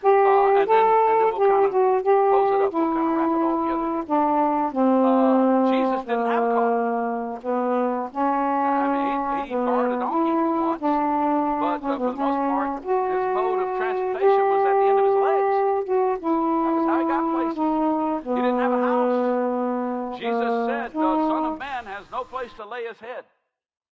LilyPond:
\new Staff \with { instrumentName = "saxophone" } { \time 4/4 \tempo 4 = 89 g'4 a'4 g'8 fis'8 g'4 | e'2 d'4 c'4~ | c'4 ais2 b4 | cis'2 b4 e'4 |
d'4. cis'16 b16 cis'4 fis'4~ | fis'4 g'2~ g'8 fis'8 | e'2 dis'4 b4~ | b2 ais4 dis'4 | }